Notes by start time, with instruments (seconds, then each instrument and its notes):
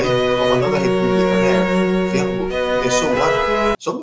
0.00 cello B2, viola F#4, violin B4 D#5
0.60 cello F#3, violin A#4 C#5
2.49 cello B3, violin B4 D#5
3.11 viola G#4, violin E5
3.18 cello A#3
3.46 cello G#3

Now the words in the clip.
aí, comandando a República, né? O governo começou o ano sob